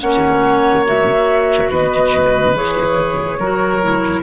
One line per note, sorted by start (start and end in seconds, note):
0.00 1.70 A#3
0.00 0.85 C#4
0.00 1.69 C#5
0.00 0.85 F#5
0.85 2.54 F#4
0.85 1.72 E5
1.69 2.54 B3
1.69 3.38 B4
1.69 2.56 D#5
2.54 3.38 E3
2.54 3.39 G#4
2.54 4.22 C#5
3.38 4.22 F#3
3.38 3.82 F#4
3.38 4.22 A#4
3.82 4.22 E4